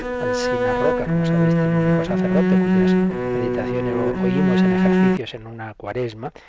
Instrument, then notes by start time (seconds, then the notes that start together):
cello
0.00 B3
1.05 E3
2.06 F#3
3.10 B2
4.13 F#3